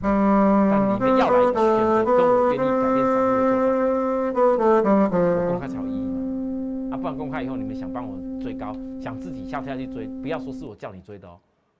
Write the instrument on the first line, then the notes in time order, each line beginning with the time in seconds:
bassoon
0.02 G3
0.99 C4
1.26 B3
1.54 A3
2.04 B3
2.55 C4
4.33 B3
4.57 A3
4.83 G3
5.10 F3
5.59 C4